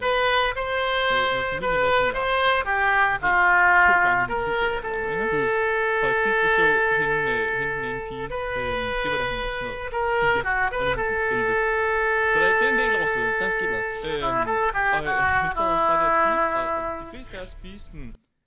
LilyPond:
\new Staff \with { instrumentName = "oboe" } { \time 4/4 \tempo 4 = 112 b'4 c''2 b'4 | c''4 g'4 f'2 | ais'4 a'2.~ | a'2.~ a'8 b'8~ |
b'2~ b'8 ais'4 fis'8 | b'8 a'2.~ a'8~ | a'2~ a'8 e'8 a'8 g'8 | fis'4 e'2. | }